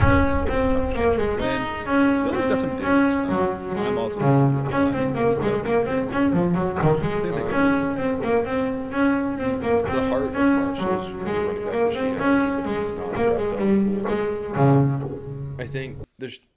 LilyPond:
\new Staff \with { instrumentName = "double bass" } { \time 4/4 \tempo 4 = 128 cis'4 c'4 ais8 gis8 dis'4 | cis'4 c'4 cis'4 fis4 | gis4 cis4 cis'8 c'8 ais8 gis8 | ais8 c'8 cis'8 f8 fis8 dis8 gis4 |
cis'4 c'8 ais8 c'4 cis'4 | c'8 ais8 c'4 cis'4 fis4 | gis4 ais8 c'8 cis'4 gis4 | ais8 gis8 g4 gis4 cis4 | }